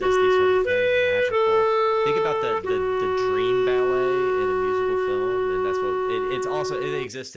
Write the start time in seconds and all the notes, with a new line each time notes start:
0.01 F#4
0.64 B4
1.30 A4
2.63 F#4